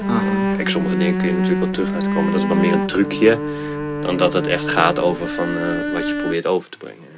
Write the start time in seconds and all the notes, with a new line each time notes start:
0.00 G3
0.57 F#3
1.76 G3
2.89 D3
5.21 D4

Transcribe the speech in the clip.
Aha. Kijk, sommige dingen kun je natuurlijk wel terug laten komen. Dat is wel meer een trucje. Dan dat het echt gaat over van, eh, wat je probeert over te brengen.